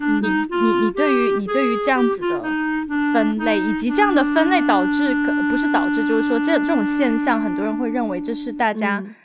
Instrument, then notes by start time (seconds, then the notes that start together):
clarinet
0.00 D4
0.21 D#4
0.48 F4
0.93 G4
1.45 G#4
1.93 G4
2.18 F4
2.40 D#4
2.86 D4
3.36 D#4
3.86 D4